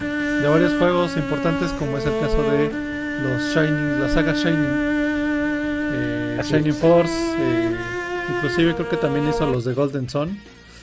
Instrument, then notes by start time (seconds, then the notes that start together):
cello
0.00 D4
0.88 C#4
1.82 A3
2.71 D4
6.84 E4
7.72 F4
8.64 A#3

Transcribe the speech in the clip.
de varios juegos importantes como es el caso de los Shining, la saga Shining, eh, Shining es. Force, eh, inclusive creo que también hizo los de Golden Sun.